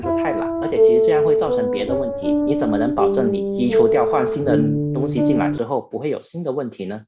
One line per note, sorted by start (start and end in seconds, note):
0.03 0.74 E4
0.74 1.46 A3
1.46 1.83 B3
1.87 2.22 C#4
2.22 2.96 D4
2.96 3.69 G3
3.69 4.43 A3
4.45 5.16 D3
5.16 5.54 D4